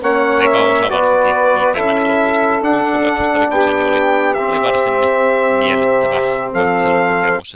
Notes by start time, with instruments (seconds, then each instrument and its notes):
0.00 bassoon A#3, trombone C#4, saxophone C#5, trumpet F#5
0.46 trumpet E5
0.88 bassoon B3, trombone F#4, saxophone B4, trumpet D5
1.74 bassoon C#4, trombone E4, saxophone A4, trumpet E5
2.62 bassoon D4, trombone D4, trumpet F#5
3.50 bassoon B3, saxophone G4, trumpet G5
4.34 bassoon C4, trombone C4, trumpet E5
5.66 bassoon C3
6.53 bassoon F3, saxophone A4, trumpet F5